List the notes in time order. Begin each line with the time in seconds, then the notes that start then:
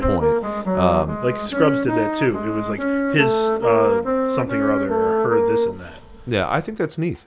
0.00 C4
0.20 A#3
0.42 G#3
0.64 F#3
1.06 G#3
1.50 C#4
1.86 D#4
2.33 G#3
2.76 C#4
3.17 A3
3.60 A#3
4.04 C4
4.47 C#4
4.88 A3
5.28 A#3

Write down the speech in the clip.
the point? Um, Like Scrubs did that too. It was like his uh, something or other, or her this and that. Yeah, I think that's neat.